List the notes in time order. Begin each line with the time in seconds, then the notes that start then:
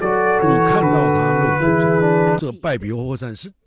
0.00 F#3 F#4 A4 D5
0.41 E3 C#5
0.82 D3 B4
1.59 E3 E4 G#4
2.00 D4